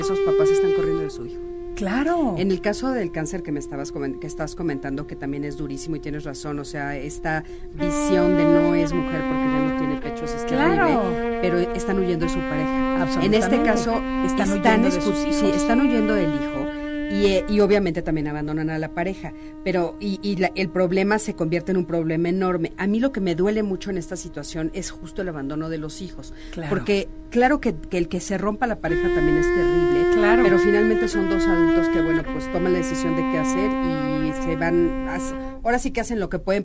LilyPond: \new Staff \with { instrumentName = "viola" } { \time 4/4 \tempo 4 = 54 g'4 f'2.~ | f'2. d'4 | c'4 ais2 c'4 | ais8 c'8 d'2. |
dis'1~ | dis'1~ | dis'2 f'2 | e'4 c'2. | }